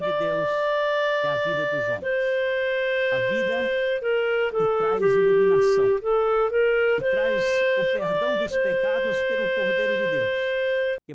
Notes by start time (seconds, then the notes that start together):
0.00 D5
2.01 C5
4.01 A#4
4.51 A4
5.00 G4
6.01 A4
6.50 A#4
7.00 C5
7.98 D5
8.50 C5